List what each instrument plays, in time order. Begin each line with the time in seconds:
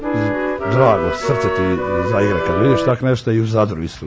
0.00 bassoon D4, clarinet E4, oboe G#4, flute B4
0.31 clarinet F#4
0.57 bassoon C#4, clarinet G4, oboe A#4, flute E5
0.88 bassoon B3, oboe B4
1.20 bassoon A#3, clarinet F#4, oboe C#5
1.76 bassoon B3, oboe B4, flute D5
2.09 flute C#5
2.36 bassoon E3, clarinet G4, flute D5
2.66 clarinet E4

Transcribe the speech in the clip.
drago, srce ti zaigra kad vidiš tak nešto i u Zadru isto.